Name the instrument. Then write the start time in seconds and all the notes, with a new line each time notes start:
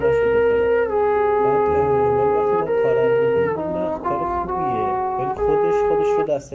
trombone
0.00 A#4
0.89 G#4
2.66 A#4
3.55 D#4
4.03 F4
4.48 F#4
5.37 G#4